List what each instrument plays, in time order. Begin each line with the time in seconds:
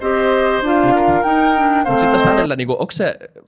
0.00 bassoon C4, clarinet G4, oboe C5, flute D#5
0.61 bassoon D4, clarinet F4, flute F5
0.95 oboe A#4
1.22 clarinet D#4, bassoon D#4, flute G5
1.56 clarinet D4
1.84 bassoon A3, clarinet C4, oboe C5, flute F5
2.16 flute D#5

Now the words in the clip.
Mutta mut sitten taas välillä, niinku, onko se,